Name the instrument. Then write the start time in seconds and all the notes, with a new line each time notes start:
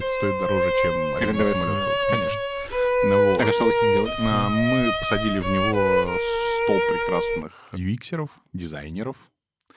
violin
0.00 C5
1.33 C#5
2.71 B4
3.38 A#4
4.04 D#5
5.41 C#5
5.73 B4
6.06 A#4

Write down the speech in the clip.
это стоит дороже, чем аренда самолета. самолет. Конечно. Вот. Так, а что вы с ними делали? А, Мы посадили в него 100 прекрасных UX-еров, дизайнеров,